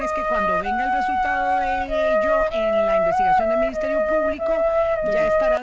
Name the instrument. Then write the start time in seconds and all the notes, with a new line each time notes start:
flute
0.00 D#5
0.62 F#5
1.87 D#5
2.50 E5
3.11 F#5
3.39 E5
3.72 D#5
4.37 E5
4.95 D#5